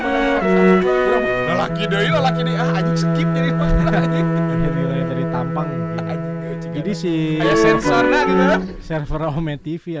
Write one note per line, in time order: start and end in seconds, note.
0.00 0.41 A#3
0.00 0.42 C#4
0.00 0.41 C#5
0.00 0.40 F#5
0.40 0.82 F#3
0.40 1.62 F#4
0.40 0.82 A#4
0.40 0.82 E5
0.82 1.24 B3
0.82 7.39 B4
0.82 1.65 D#5
1.24 1.66 B2
1.62 7.41 E3
1.62 7.38 G#4
1.62 7.41 E5
7.41 7.82 A3
7.41 7.82 E4
7.41 7.82 A4
7.41 7.82 C#5
7.82 8.24 B3
7.82 8.22 D4
7.82 8.65 F#4
7.82 8.21 B4
8.21 8.67 F#3
8.21 8.64 C#4
8.21 8.62 A4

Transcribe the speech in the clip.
menang nu alus-alus. Urang mah lalaki deui lalaki deui. Ah anjing skip jadi anjing bisa nilai dari tampang mungkin. Anjing eueuh, jadi si aya server sensorna gitu server Ome TV